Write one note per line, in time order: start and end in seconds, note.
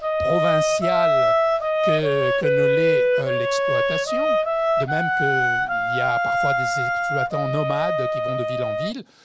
0.00 0.80 D#5
0.80 1.60 E5
1.60 2.00 D#5
2.02 2.42 C#5
2.42 3.23 B4
3.25 4.06 C#5
4.06 4.44 D#5
4.44 4.85 E5
4.86 5.67 F#5
5.67 7.29 F5
7.30 8.92 D#5